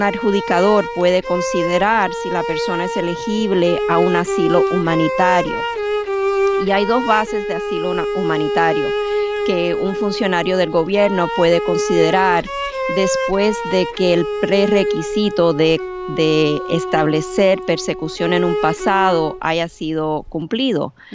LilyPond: \new Staff \with { instrumentName = "violin" } { \time 4/4 \tempo 4 = 99 ais'2 c''4 ais'4~ | ais'2 gis'4 g'4 | c''4 ais'8 gis'8 g'4 ais'4 | gis'1~ |
gis'2 ais'4 gis'4~ | gis'8 cis''8 c''4 ais'4 gis'4~ | gis'2 fis'2~ | fis'2 gis'4 fis'4 | }